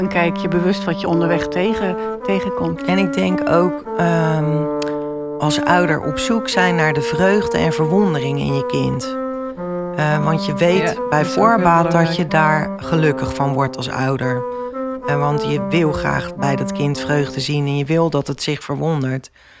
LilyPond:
\new Staff \with { instrumentName = "bassoon" } { \time 4/4 \tempo 4 = 110 g2 d4 a4 | b4 cis'4 d'4 a4 | d2 d'4 c'4 | ais2.~ ais8 b8~ |
b8 c'4 f4 g4 a8 | b8 c'4 f4 g4 c8~ | c2 b4 c'8 b8 | a8 g8 f4 g4 c4 | }